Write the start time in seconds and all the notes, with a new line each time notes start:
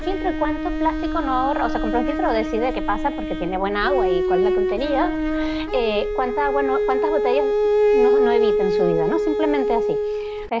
0.00 D#4
3.82 F#4
4.77 D#4
5.68 G#4